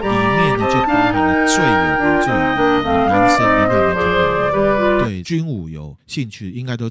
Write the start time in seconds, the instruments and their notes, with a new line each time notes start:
0.00 bassoon G3, clarinet G4, oboe D5, flute A#5
0.59 bassoon C4, oboe D#5, flute A5
0.86 bassoon D4, clarinet D#4, oboe F5
1.12 bassoon D#4, oboe A#4, flute G5
1.98 bassoon D4, clarinet F4
2.26 bassoon C4, clarinet D#4, oboe D#5
2.55 bassoon A#3, clarinet D4
2.82 bassoon A3, clarinet C4, flute F5
3.08 bassoon B3, clarinet D4, oboe D5
3.37 bassoon C4, clarinet D#4, flute D#5
3.68 clarinet G4, oboe C5
3.93 bassoon F3, clarinet G#4, flute D5
4.51 bassoon G3, clarinet G4, oboe B4
4.77 clarinet F4